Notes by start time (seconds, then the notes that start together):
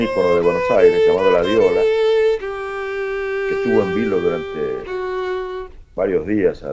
0.00 C5
0.43 B4
0.77 A4
1.18 B4
1.43 C5
1.58 A4
2.40 G4
4.86 F#4